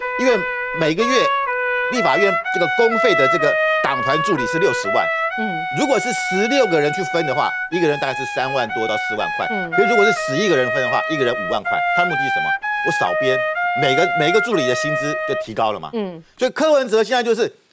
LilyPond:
\new Staff \with { instrumentName = "trumpet" } { \time 4/4 \tempo 4 = 124 b'2 cis''4 b'4 | e''4 fis''4 e''4 dis''4 | cis''4 b'4 e''4 fis''4~ | fis''1 |
gis''2 fis''4 gis''8 fis''8 | f''4 dis''2. | f''4 g''4 gis''4 dis''4 | f''2 dis''2 | }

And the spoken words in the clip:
因为每个月立法院这个公费的这个党团助理是六十万，嗯，如果是十六个人去分的话，一个人大概是三万多到四万块，嗯，可是如果是十一个人分的话，一个人五万块，他的目的是什么？我少编。每个每一个助理的薪资就提高了嘛，嗯，所以柯文哲现在就是